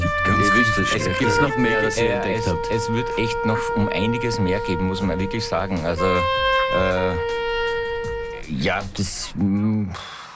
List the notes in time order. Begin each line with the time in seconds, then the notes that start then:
0.00 D5
0.98 C5
1.22 A#4
1.48 A4
1.97 A#4
5.96 C5
6.95 A#4